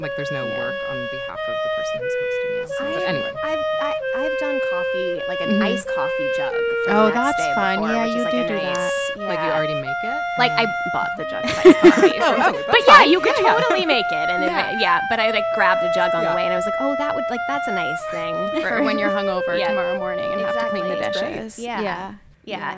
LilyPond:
\new Staff \with { instrumentName = "clarinet" } { \time 4/4 \tempo 4 = 90 cis''2 dis''4 b'4 | cis''4 dis''4 c''4.~ c''16 cis''16~ | cis''8. c''4 ais'4 f''4 dis''16~ | dis''8. cis''4 dis''4 f''4~ f''16~ |
f''8. dis''2 cis''4 dis''16~ | dis''8. f''4 g''4 e''4~ e''16~ | e''2 f''4 dis''4 | d''4 c''4 d''2 | }